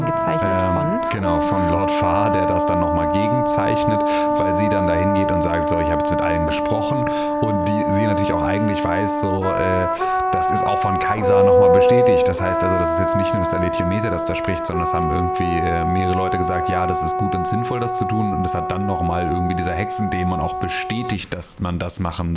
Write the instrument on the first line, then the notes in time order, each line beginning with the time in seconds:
trombone
0.00 E4
1.18 D4
9.41 E4
9.99 F#4
11.19 B3
12.37 E4
14.71 F#4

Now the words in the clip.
Gezeichnet ähm, von? Genau, von Lord Farr, der das dann nochmal gegenzeichnet, weil sie dann dahin geht und sagt, so, ich habe jetzt mit allen gesprochen und die, sie natürlich auch eigentlich weiß, so, äh, das ist auch von Kaiser nochmal bestätigt. Das heißt also, das ist jetzt nicht nur das Aletiometer, das da spricht, sondern es haben irgendwie äh, mehrere Leute gesagt, ja, das ist gut und sinnvoll, das zu tun und es hat dann nochmal irgendwie dieser Hexendämon auch bestätigt, bestätigt, dass man das machen